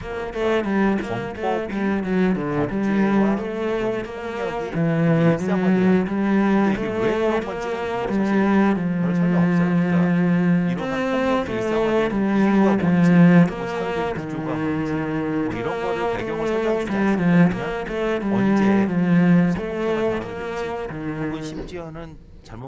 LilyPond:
\new Staff \with { instrumentName = "cello" } { \time 4/4 \tempo 4 = 89 ais8 a8 g8 ais8 a8 g8 fis8 d8 | g4 a4 ais4 e4 | fis4 g4 a4 ais4 | g4 f2. |
c'4 a4 g4 f4 | ais4 dis2 ais4 | a4 g8 f8 ais8 a8 g4 | f4 a4 ais4 dis4 | }